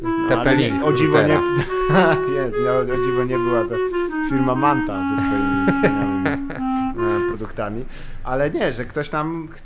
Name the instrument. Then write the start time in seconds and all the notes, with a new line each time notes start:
clarinet
0.00 E4
0.41 D4
0.66 C#4
0.82 F#4
1.24 F4
1.66 F#4
2.49 G#4
2.86 F#4
3.29 F4
3.69 F#4
3.90 F4
4.08 D#4
4.28 C#4
4.52 D#4
4.89 C#4
6.54 C4
6.94 F4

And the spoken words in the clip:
No, TP ale nie, Link o dziwo nie, tak jest, nie, o, o dziwo nie była to firma Manta ze swoimi wspaniałymi e, produktami, ale nie, że ktoś tam